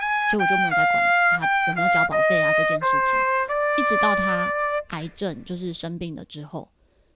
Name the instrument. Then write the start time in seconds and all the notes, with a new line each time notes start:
trumpet
0.00 G#5
0.39 G5
0.71 F5
1.41 G5
1.76 F5
2.11 D#5
2.81 C5
3.48 D5